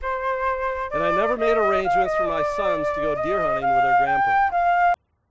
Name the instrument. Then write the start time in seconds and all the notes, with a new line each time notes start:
flute
0.02 C5
0.90 D5
1.37 D#5
1.84 F5
2.04 D#5
2.26 D5
3.15 D#5
3.61 F5
4.05 G5
4.51 F5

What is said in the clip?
And I never made arrangements for my sons to go deer hunting with their grandpa.